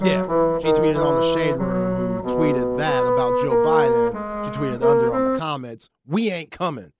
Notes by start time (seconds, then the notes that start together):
0.00 F#3
0.27 E3
0.62 D#3
0.93 E3
1.58 F#3
2.22 B2
2.84 B3
3.48 A#3
4.12 G#3
4.80 A#3
5.11 C4